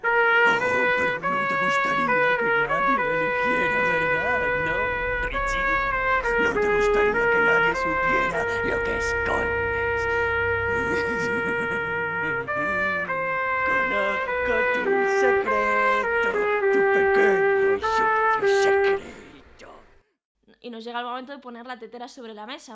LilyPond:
\new Staff \with { instrumentName = "trumpet" } { \time 4/4 \tempo 4 = 101 ais'4 b'4 cis''4. b'8 | ais'8 cis''8 b'2.~ | b'4 cis''4 c''8 ais'8 gis'4 | ais'4 c''4 ais'2~ |
ais'1~ | ais'4 d''4 c''2 | b'4 g'4 c''4 ais'8 gis'8 | g'2 a'4 g'4 | }